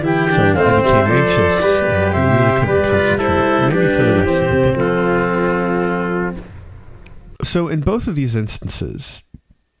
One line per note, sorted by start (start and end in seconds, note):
0.00 0.53 E3
0.00 0.29 E4
0.00 0.57 G4
0.00 0.53 G5
0.30 0.56 D4
0.53 0.82 A3
0.53 1.06 C4
0.53 1.61 C5
0.53 0.80 F5
0.83 1.07 G3
0.83 1.08 E5
1.06 1.60 F3
1.06 1.58 A4
1.06 2.12 D5
1.60 2.14 G3
1.60 2.92 G4
1.60 2.13 B4
2.12 2.67 C3
2.12 2.65 C5
2.12 2.64 E5
2.65 3.99 G3
2.65 3.18 B4
2.65 3.18 D5
2.93 3.18 F4
3.18 3.70 E4
3.18 3.70 A4
3.18 3.71 C5
3.70 4.25 D4
3.70 4.75 G4
3.70 4.24 B4
3.99 4.23 F3
4.23 4.49 E3
4.23 6.36 C4
4.23 4.76 C5
4.50 4.75 C3
4.75 6.32 F3
4.75 6.36 F4
4.75 6.34 A4